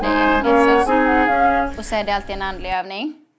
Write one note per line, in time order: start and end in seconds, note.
0.00 0.42 G#3
0.00 0.39 D#4
0.00 0.44 C5
0.00 0.43 G#5
0.39 0.85 A#3
0.39 0.82 C#4
0.39 0.85 C#5
0.39 0.64 F5
0.65 0.85 F#5
0.85 1.27 C4
0.85 1.29 D#4
0.85 1.71 G#4
0.85 1.06 G#5
1.06 1.26 F#5
1.26 1.70 C#4
1.26 1.72 C#4
1.26 1.69 F5